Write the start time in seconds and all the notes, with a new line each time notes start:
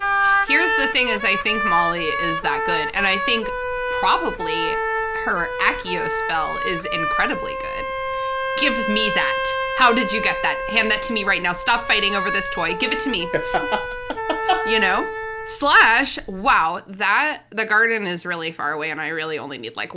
0.00 G4
0.47 A4
0.96 B4
1.19 C#5
1.46 D5
1.95 C#5
2.42 A4
2.94 C#5
3.41 B4
4.38 A4
5.35 B4
5.85 A4
6.33 C#5
6.82 D5
7.31 C5
11.73 C#5
12.67 A4
13.19 B4
14.15 A4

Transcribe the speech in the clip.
Here's the thing: is I think Molly is that good, and I think probably her Accio spell is incredibly good. Give me that. How did you get that? Hand that to me right now. Stop fighting over this toy. Give it to me. you know. Slash, wow, that the garden is really far away, and I really only need like